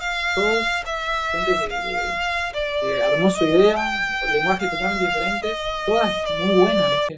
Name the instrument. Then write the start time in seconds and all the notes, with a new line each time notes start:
violin
0.00 F5
0.85 E5
1.69 F5
2.53 D5
3.34 D#5
3.76 G5
4.59 F5
5.42 D#5
6.25 D5